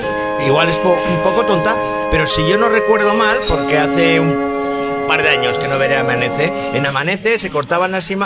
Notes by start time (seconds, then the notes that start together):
0.00 G#3 D#4 C5 G#5
2.30 G#4 D#5
3.45 C#4 C#5 F5
5.21 B3
5.78 A#3 C#4
6.35 G#3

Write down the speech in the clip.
igual es un poco tonta, pero si yo no recuerdo mal, porque hace un par de años que no veré Amanece, en Amanece se cortaban las,